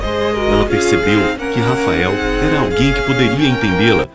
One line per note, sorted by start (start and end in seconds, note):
0.00 0.68 G#3
0.00 0.36 G#4
0.00 0.32 C5
0.00 0.67 D#5
0.32 0.68 F#4
0.32 0.66 A#4
0.67 1.02 C#4
0.67 1.02 F4
0.67 1.34 G#4
0.67 1.37 F5
1.05 1.36 C4
1.05 1.37 D#4
1.36 2.03 A#3
1.36 2.04 C#4
1.36 2.05 A#4
1.36 2.70 F#5
2.04 2.71 C4
2.04 2.70 D#4
2.04 3.40 G#4
2.70 4.04 C#4
2.70 3.39 C#4
2.70 3.37 F5
3.38 4.04 A#3
3.38 4.04 A#4
3.38 4.04 G5